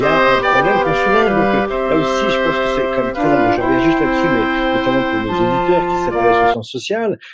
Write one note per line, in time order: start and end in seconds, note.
0.00 0.39 C4
0.00 3.17 G4
0.00 0.42 C5
0.00 0.41 D#5
0.39 1.23 B3
0.39 0.63 D5
0.39 0.83 G5
0.64 0.85 C5
0.83 1.25 D5
0.83 1.68 F5
1.25 1.68 G3
1.25 1.68 B4
1.68 3.16 C4
1.68 3.14 C5
1.68 3.14 E5
3.14 3.58 D4
3.14 3.56 B4
3.14 3.56 F5
3.21 3.61 F4
3.56 4.01 E4
3.56 5.28 E4
3.56 6.10 C5
3.56 5.25 G5
4.01 5.28 C4
5.27 6.12 F3
5.27 6.54 F4
5.27 6.12 A5
6.10 6.54 A#3
6.10 6.53 D5
6.10 6.54 F5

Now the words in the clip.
y a un problème qu'on soulève. Donc euh, là aussi, je pense que c'est quand même très important. Je reviens juste là-dessus, mais pour nos auditeurs qui s'intéressent aux sciences sociales,